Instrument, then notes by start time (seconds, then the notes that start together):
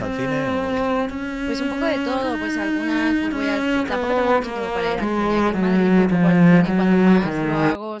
cello
0.00 C4
1.09 C#4
2.21 D#4
3.31 C#4
3.88 B3
4.42 A#3
5.00 G#3
5.54 F#3
6.10 F3
6.66 F#3
7.24 D#3